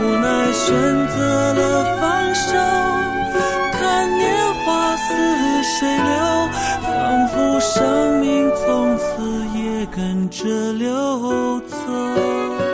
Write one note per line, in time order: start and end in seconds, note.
0.00 1.69 E5
1.71 1.95 F5
1.95 3.88 G5
3.89 6.54 A5
6.54 6.79 G5
6.81 7.27 F#5
7.27 8.24 E5
8.24 9.21 D5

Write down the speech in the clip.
奈选择了放手，生命从此也跟着流走。